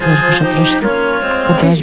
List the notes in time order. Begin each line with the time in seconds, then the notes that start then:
0.00 F3 F4 G#4 C5
0.40 D#4 G4
0.80 A#3 C#4 F4 C#5
1.21 G#3 C4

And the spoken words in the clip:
todos vosotros, ¿eh? Con Qué todas